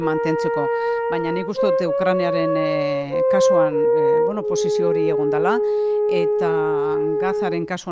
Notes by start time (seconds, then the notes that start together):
0.00 A#4
1.54 C5
1.84 C#5
3.09 C5
3.71 A#4
4.33 G#4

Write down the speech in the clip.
mantentzeko. Baina nik uste dute Ukraniaren e, kasuan e, bueno, posizio hori egon dela, eta gazaren kasu